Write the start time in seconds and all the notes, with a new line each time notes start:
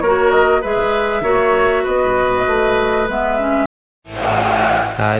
0.00 A#3 F#4 A#4 C#5
0.31 D#5
0.61 G#3 G#4 B4 E5
1.22 A#3 F#4 C#5
1.83 B3 B4 D#5
2.47 A3
3.08 G#3 B3 E5
3.38 C#4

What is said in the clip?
Yeah. So uh, speaking of breaks, Ronen Harazi coming right up. Hi,